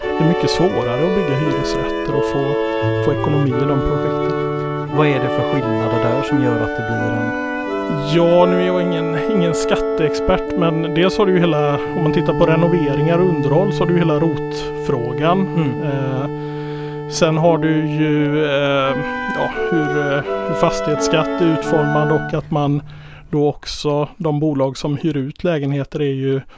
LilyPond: <<
  \new Staff \with { instrumentName = "clarinet" } { \time 4/4 \tempo 4 = 86 d''2. cis''4~ | cis''4 a'2 d''4 | e''4 fis''2 e''4~ | e''2. fis''4~ |
fis''1~ | fis''1~ | fis''2. g''4 | fis''4 e''2 fis''4 | }
  \new Staff \with { instrumentName = "violin" } { \time 4/4 a'4 b'2 a'4~ | a'8 g'8 fis'2 a'4~ | a'2 b'2 | a'1~ |
a'1~ | a'1~ | a'2. b'4 | fis'4 b'4 a'2 | }
  \new Staff \with { instrumentName = "saxophone" } { \time 4/4 fis'2 e'2~ | e'4 d'2 fis'4 | e'4 d'2. | cis'2. d'4~ |
d'1~ | d'1~ | d'1~ | d'2 cis'4 a4 | }
  \new Staff \with { instrumentName = "tuba" } { \time 4/4 d'8 cis'8 b8 a8 gis4 a4 | a,4 d2 d'4 | cis'4 d'4 b4 g4 | a2. d'4~ |
d'4 d2.~ | d1~ | d4 d'4 cis'4 b4 | a4 g4 a4 d4 | }
>>